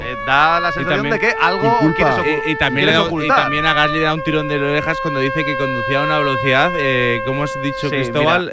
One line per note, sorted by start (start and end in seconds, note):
0.00 1.01 C#5
1.01 3.12 A4
3.16 4.15 D5
4.15 8.36 C5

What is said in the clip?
eh, eh, da la sensación también- de que algo quieres, ocu- Y, y también quieres le- y ocultar. también a Gasly le da un tirón de orejas cuando dice que conducía a una velocidad, eh, ¿cómo has dicho, Sí, Cristóbal?